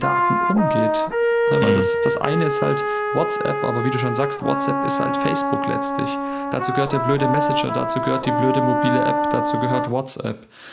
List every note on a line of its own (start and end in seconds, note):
0.01 0.56 F4
0.57 1.10 D#4
1.10 2.20 A#4
2.23 4.40 G#4
4.40 6.58 C#4
6.58 6.86 F#4
6.90 7.17 E4
7.18 7.67 D4
7.67 8.22 E4
8.25 9.90 D4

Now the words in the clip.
Daten umgeht. Ja, weil mhm. das, das eine ist halt WhatsApp, aber wie du schon sagst, WhatsApp ist halt Facebook letztlich. Dazu gehört der blöde Messenger, dazu gehört die blöde mobile App, dazu gehört WhatsApp,